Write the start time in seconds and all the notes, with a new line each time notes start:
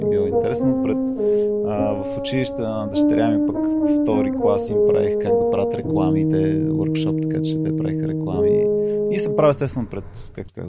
0.00 G#3
0.31 A#3
0.59 C4
1.16 G#3
1.77 C#4
2.93 D4
3.54 D#4
3.80 D4
4.11 C4
4.39 A#3
4.68 G#3
5.25 A#3
5.84 D#3
8.32 G#3